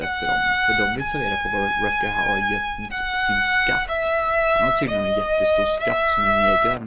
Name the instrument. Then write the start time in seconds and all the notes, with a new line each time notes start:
violin
0.00 F#5
0.99 G#5
2.90 F#5
3.88 E5
4.87 D#5
5.79 E5